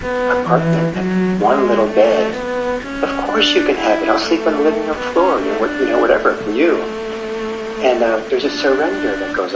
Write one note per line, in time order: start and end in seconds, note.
0.02 0.46 B3
0.46 0.92 E3
0.94 1.41 F#3
1.41 1.87 G#3
1.87 2.33 A3
2.33 2.80 B3
2.83 3.26 C#4
3.26 3.73 D4
3.75 4.22 E4
4.22 4.92 A3
4.95 5.15 B3
5.15 5.38 C#4
5.38 5.62 A3
5.63 6.10 D4
6.10 8.42 A3
8.42 9.36 D4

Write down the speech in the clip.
apartment and one little bed. Of course you can have it. I'll sleep on the living room floor, you know, what, you know whatever, for you. and uh, there's a surrender that goes